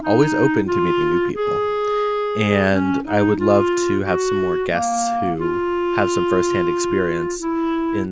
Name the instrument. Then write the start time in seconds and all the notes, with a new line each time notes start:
clarinet
0.00 D#4
0.64 F4
1.33 G#4
2.68 C#4
3.03 D#4
3.37 F4
4.02 F#4
4.69 A#3
5.37 F4
7.39 E4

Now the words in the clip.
always open to meeting new people. And I would love to have some more guests who have some firsthand experience in